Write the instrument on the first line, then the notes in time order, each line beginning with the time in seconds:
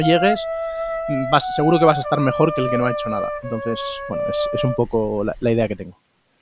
flute
0.00 F5
0.34 E5
1.39 F#5
2.03 D5
3.41 C#5
4.10 D5